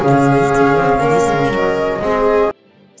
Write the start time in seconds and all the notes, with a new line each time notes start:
0.00 C#3 C#4 G#4 F5
0.54 C#4
0.77 C4
0.99 A#3 A#4
1.26 G#3
1.49 F#3 D#5
2.00 G#3 C4 G#4